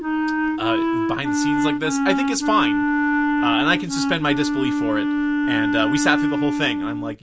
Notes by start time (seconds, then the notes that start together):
0.00 D#4
0.58 E4
1.21 D4
1.80 C#4
2.38 D4
3.85 C#4
4.19 D4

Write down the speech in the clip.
uh, behind the scenes like this, I think is fine, uh, and I can suspend my disbelief for it. And uh, we sat through the whole thing, and I'm like,